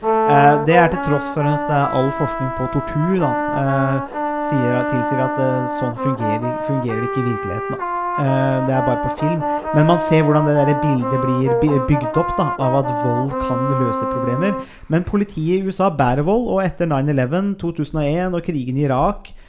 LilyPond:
\new Staff \with { instrumentName = "trombone" } { \time 4/4 \tempo 4 = 131 a4. b8 cis'4 d'4 | e'2. d'4 | cis'4 d'2.~ | d'4 c'8 d'8 dis'4 g'4~ |
g'4 f'4 dis'4 d'4 | dis'8 d'8 dis'2 d'4 | c'4 ais8 c'8 d'16 dis'16 f'4 dis'8 | d'4 c'2. | }